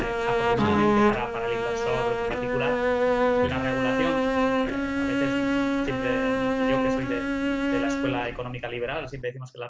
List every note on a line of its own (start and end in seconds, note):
0.00 0.58 A#3
0.58 1.13 G#3
1.13 2.31 A#3
2.33 3.49 B3
3.49 4.67 C4
4.69 5.87 C#4
5.88 7.02 C4
7.02 8.19 C#4